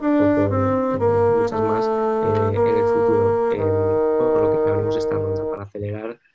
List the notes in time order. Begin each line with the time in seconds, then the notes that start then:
0.00 D4
0.49 C4
0.98 A#3
1.50 A3
2.54 A#3
3.56 D#3